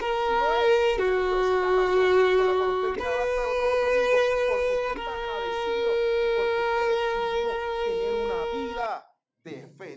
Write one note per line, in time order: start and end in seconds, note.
0.00 0.98 A#4
0.98 2.95 F#4
2.99 4.95 B4
4.96 8.86 A#4